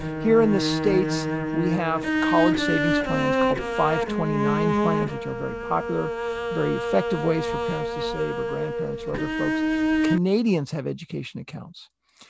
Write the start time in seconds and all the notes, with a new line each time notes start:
0.00 D#3
2.03 D#4
2.57 D4
3.04 C4
3.58 A#3
4.06 G#3
5.07 A#3
9.17 D#4